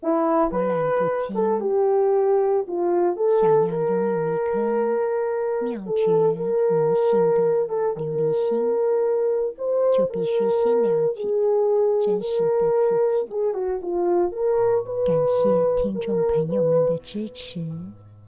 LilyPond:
\new Staff \with { instrumentName = "horn" } { \time 4/4 \tempo 4 = 113 e'4 b'4. a'8 g'4~ | g'4 f'4 a'4 ais'4~ | ais'2. a'4 | ais'2~ ais'8 a'8 ais'4~ |
ais'2 c''4 ais'4~ | ais'4 gis'2 ais'4~ | ais'4 gis'8 fis'8 f'4 ais'4 | b'2 ais'4 b'4 | }